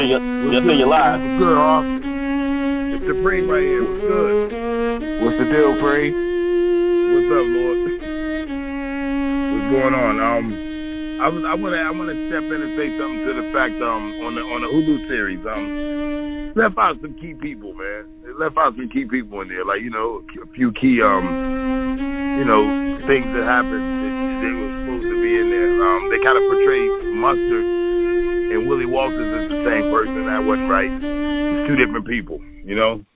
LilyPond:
\new Staff \with { instrumentName = "viola" } { \time 4/4 \tempo 4 = 60 b4 c'4 cis'4 fis4 | gis8 ais8 dis'4 f'2 | dis'8 cis'2 dis'4.~ | dis'2.~ dis'8 d'8~ |
d'8 dis'2.~ dis'8~ | dis'4 c'4 cis'4 c'4~ | c'4 f'4 g'4 f'4~ | f'4 dis'8 d'8 c'4 d'4 | }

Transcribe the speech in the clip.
Yes, yes sir. You're live. What's good, huh? It's Supreme right here. What's good? What's the deal, Pre? What's up, Lord? What's going on? Um, I was I want to I want to step in and say something to the fact um on the on the Hulu series um left out some key people man. They left out some key people in there like you know a few key um you know things that happened that they were supposed to be in there. Um they kind of portrayed Mustard and Willie Walters as the same person. That wasn't right. It's two different people you know?